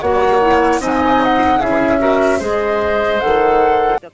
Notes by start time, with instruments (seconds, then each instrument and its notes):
0.00 bassoon A#3, clarinet F#4, oboe C#5, flute F#5
0.41 clarinet E4
0.79 bassoon C4, clarinet D#4, oboe D#5, flute G#5
1.23 flute F#5
1.59 bassoon C#4, clarinet E4, oboe G#4, flute E5
1.98 clarinet F#4, oboe A#4
2.38 bassoon G#3, clarinet G#4, oboe C5, flute D#5
3.20 bassoon D#3, clarinet A4, flute F#5